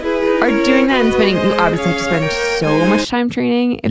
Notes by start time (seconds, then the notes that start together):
0.00 E4 G#4 B4
0.25 D#4
0.45 C#4 A#4 C#5
0.86 B3 F#4 B4 D#5
1.29 G#3 G#4 C5
1.74 C#4 C#5 F5
2.18 A#3 A#4 G5
2.61 G#3 D#4 C5 G#5